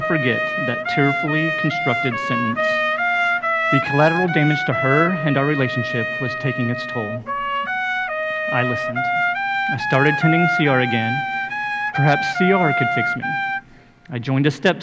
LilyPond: \new Staff \with { instrumentName = "trumpet" } { \time 4/4 \tempo 4 = 141 dis''2 f''4 dis''4 | f''4 cis''4 dis''4 f''4 | e''4 gis''4 fis''4 e''4 | dis''1~ |
dis''4 cis''4 fis''4 dis''4~ | dis''4 f''4 g''4 gis''4 | f''4 g''2 gis''4 | g''4 f''2 g''4 | }